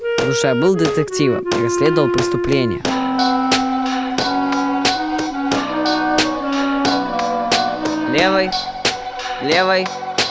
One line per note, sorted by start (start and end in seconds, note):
0.00 0.71 A#4
0.72 1.07 G#4
1.07 1.42 F#4
1.42 2.81 F4
2.81 4.22 C4
4.22 4.93 C#4
4.94 5.29 D#4
5.29 5.65 C#4
5.70 6.38 D#4
6.38 7.07 C#4
7.07 7.76 A#3
7.76 8.47 D#4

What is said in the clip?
потому что я был детективом и расследовал преступления. Левой, левой,